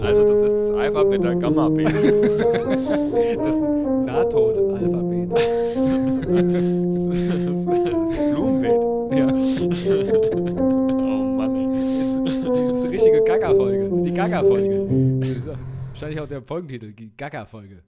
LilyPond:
\new Staff \with { instrumentName = "tuba" } { \time 4/4 \tempo 4 = 125 gis2 g8 f8 dis4 | gis4 ais8 c'8 d'8 ais8 dis'8 d'8 | c'8 ais8 a8 g8 f4 ais4 | c'4 f2. |
f'8 e'8 d'8 c'8 ais4 c'4 | f8 g8 a8 f8 c'2~ | c'2 b4 a4 | g4 f4 g4 c4 | }